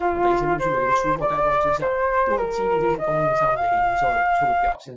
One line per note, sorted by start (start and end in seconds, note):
0.00 0.58 F4
0.58 1.18 C5
1.20 1.79 D5
1.81 2.37 C5
2.37 2.96 A#4
2.98 3.55 D#5
3.55 4.74 F5